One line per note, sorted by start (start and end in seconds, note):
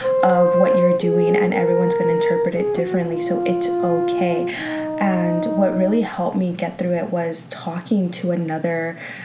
0.00 1.00 C5
1.00 1.50 G#4
1.50 2.51 A#4
2.54 2.76 G#4
2.76 3.02 F#4
3.03 4.56 F4
4.56 6.09 D#4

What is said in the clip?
of what you're doing and everyone's going to interpret it differently so it's okay. And what really helped me get through it was talking to another